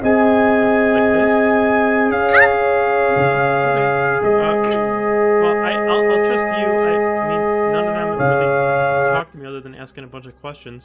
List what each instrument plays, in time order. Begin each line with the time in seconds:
0.00 tuba C4, trombone G#4, horn D#5, trumpet G#5
2.09 tuba C#4, horn C#5, trumpet F5
3.16 tuba C#3
4.22 tuba G#3, horn C5, trumpet D#5
8.15 tuba C#3, horn C#5, trumpet F5